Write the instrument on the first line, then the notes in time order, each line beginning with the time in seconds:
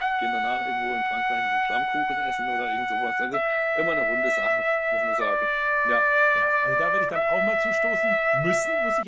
trumpet
0.00 F#5
3.32 E5
5.20 D5
7.14 E5